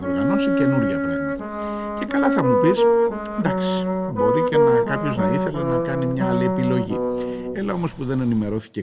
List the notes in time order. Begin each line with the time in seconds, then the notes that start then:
0.00 C#4
1.38 G#3
2.07 C#4
2.40 B3
2.75 A#3
3.09 G#3
3.43 F#3
4.15 B3
4.51 A#3
4.84 G#3
5.15 F#3
5.53 E3
6.18 F#3
6.87 B2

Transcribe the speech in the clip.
οργανώσει καινούργια πράγματα. Και καλά θα μου πεις, εντάξει, μπορεί και να κάποιος να ήθελε να κάνει μια άλλη επιλογή. Έλα όμως που δεν ενημερώθηκε